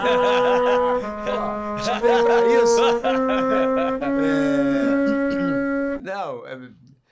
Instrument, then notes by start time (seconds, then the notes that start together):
bassoon
0.00 B3
1.01 G#3
2.00 A#3
3.01 C4
4.00 C#4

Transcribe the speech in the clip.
Pô, chamei pra isso. É, não, é,